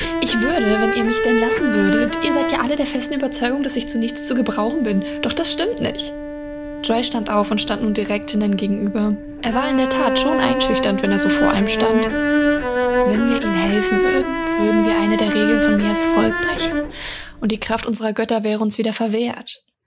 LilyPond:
\new Staff \with { instrumentName = "cello" } { \time 4/4 \tempo 4 = 114 e'8 f'8 g'4 a'4 d'4 | e'4 d'2.~ | d'1~ | d'1~ |
d'2 c'2~ | c'4 d'4 a4 d'4 | b4 cis'8 e'8 fis'4 e'4~ | e'4 d'4 e'4 f'8 e'16 d'16 | }